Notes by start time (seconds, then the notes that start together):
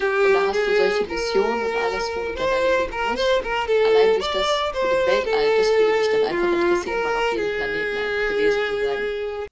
0.00 G4
0.52 G#4
1.08 A#4
2.35 C5
2.91 A#4
3.16 C5
3.43 A#4
3.67 A4
4.20 D5
4.73 C5
5.25 A4
6.30 F4
6.86 A#4
7.37 G#4